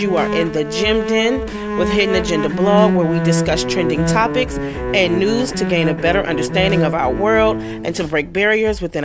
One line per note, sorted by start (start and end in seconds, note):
0.00 0.46 G#3
0.46 1.46 A3
1.51 1.99 G#3
1.99 2.24 A3
2.24 2.49 G#3
2.50 2.99 F#3
2.99 3.49 E3
3.49 3.95 B2
3.95 4.20 E3
4.23 4.48 D3
4.49 4.74 C#3
4.75 4.99 B2
4.99 5.22 A2
5.22 5.47 C#3
5.54 5.73 F#3
5.73 5.98 E3
6.01 6.25 D3
6.25 6.49 B2
6.49 6.97 E3
6.97 7.97 A2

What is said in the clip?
You are in the Gem Den with Hidden Agenda blog, where we discuss trending topics and news to gain a better understanding of our world and to break barriers within